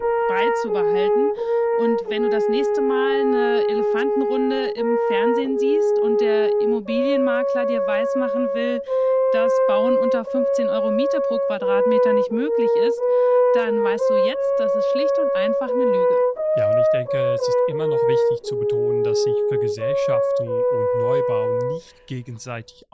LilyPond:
\new Staff \with { instrumentName = "horn" } { \time 4/4 \tempo 4 = 88 ais'4 gis'4 ais'4 gis'4~ | gis'2. ais'4 | gis'2 cis''2~ | cis''4 c''2 cis''4~ |
cis''4 b'4 ais'4 b'4 | ais'8 c''8 cis''2 b'4 | dis''4 cis''8 b'8 ais'4 gis'4~ | gis'4 cis''4 b'2 | }